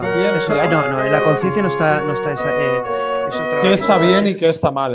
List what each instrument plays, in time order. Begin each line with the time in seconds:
0.00 tuba F#3, trombone A#4, horn C#5, trumpet F#5
0.48 tuba C#4, trombone G#4, trumpet F5
0.94 tuba G#3, horn C5, trumpet D#5
1.19 trombone F#4
1.40 tuba C#3, trombone F4, horn G#4, trumpet C#5
1.88 tuba F#3, trombone F#4, horn A#4
2.36 tuba B3, horn B4, trumpet D#5
2.83 tuba A#3, trumpet C#5, horn C#5
3.31 tuba B3, horn B4, trumpet D#5
3.79 tuba C#4, trombone E4, horn A#4, trumpet E5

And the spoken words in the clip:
conciencia, Eso, eh, no, no, en la conciencia no está, no está esa. eh, es otra. ¿qué es está bien y qué está mal?